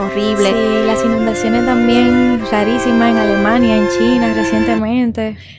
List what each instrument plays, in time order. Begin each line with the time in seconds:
0.00 cello C4, viola G4, violin C5 E5
1.17 cello D4, viola F4, violin F5
1.80 violin B4
2.38 cello E4, viola G4, violin C5 G5
3.58 cello F4, viola F4, violin A5
4.21 viola E4